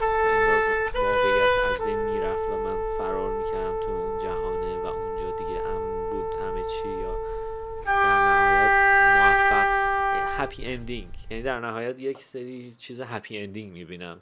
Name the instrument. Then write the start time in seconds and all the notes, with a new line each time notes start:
oboe
0.00 A4
0.94 B4
1.79 A4
7.85 G4